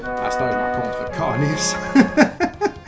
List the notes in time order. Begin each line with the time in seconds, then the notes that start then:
0.00 B3 F#4 D#5
1.09 F3 G#3 G#4 C#5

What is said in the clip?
À cette heure, je m'en contre calisse.